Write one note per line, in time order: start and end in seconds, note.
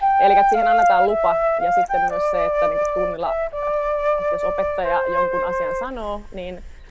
0.00 0.54 G5
0.54 1.07 F5
1.08 1.59 E5
1.59 1.86 F5
1.88 2.09 G5
2.09 3.17 D5
3.23 3.50 E5
3.51 4.83 D5
4.83 5.90 C5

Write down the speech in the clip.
Eli että siihen annetaan lupa ja sitten myös se, että niin tunnilla, että jos opettaja jonkun asian sanoo, niin